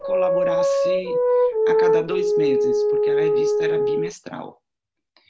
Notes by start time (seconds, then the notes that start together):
0.00 C#5
1.04 B4
1.51 A4
2.07 G#4